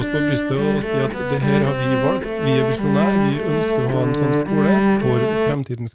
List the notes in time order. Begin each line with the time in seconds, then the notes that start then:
0.00 D4
0.57 G3
0.82 A3
1.13 B3
1.41 G3
1.65 C4
2.23 A3
2.78 G3
3.33 A3
3.92 D3
4.46 G3
5.00 A3